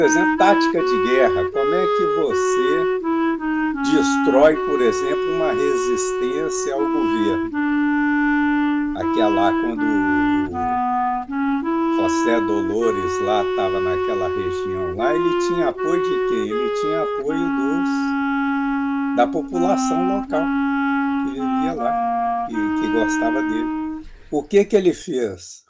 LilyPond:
\new Staff \with { instrumentName = "clarinet" } { \time 4/4 \tempo 4 = 80 dis'8 e'8 fis'4 gis'4 fis'4 | e'8 dis'8 cis'4 fis'2~ | fis'4 e'4 d'2 | e'4 d'4 b4 cis'8 e'8~ |
e'4 fis'2. | f'4 fis'4 gis'4 cis'4~ | cis'2 c'4 cis'4~ | cis'8 c'8 ais4 dis'2 | }